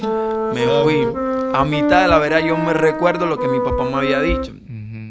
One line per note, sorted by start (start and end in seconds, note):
0.00 0.56 A3
0.57 1.12 A#3
1.12 1.68 C4
1.69 2.24 D4
2.25 3.35 D#4
3.35 3.91 B3
3.91 4.46 C4